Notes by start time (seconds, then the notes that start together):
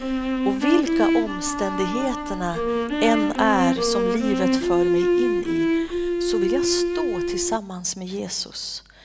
0.00 C4
0.60 D4
0.86 E4
1.26 D4
2.54 A#3
2.90 D4
3.35 C4
3.76 A#3
4.19 C4
4.60 F4
5.45 E4
5.90 F4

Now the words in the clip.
Och vilka omständigheterna än är som livet för mig in i så vill jag stå tillsammans med Jesus.